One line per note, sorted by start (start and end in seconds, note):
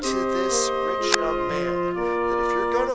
0.00 0.48 C4
0.00 0.99 G4
0.00 1.94 C5
0.00 1.95 D#5
0.48 0.97 A#3
0.97 1.45 G#3
0.97 2.90 F4
1.47 1.95 F3
1.94 2.90 A#3
1.94 2.90 A#4
1.94 2.90 D5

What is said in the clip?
to this rich young man that if you're going to